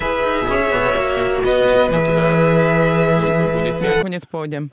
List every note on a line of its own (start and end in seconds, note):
0.00 0.22 E4
0.00 0.94 G#4
0.00 0.45 B4
0.00 1.43 E5
0.23 0.46 D#4
0.48 0.70 C#4
0.48 1.43 C#5
0.70 0.94 B3
0.94 1.43 A#3
0.94 1.89 F#4
1.43 1.90 B3
1.43 4.03 B4
1.43 1.91 D#5
1.90 4.03 E3
1.90 3.82 G#4
1.90 3.80 E5
3.80 4.03 A4
3.80 4.03 F#5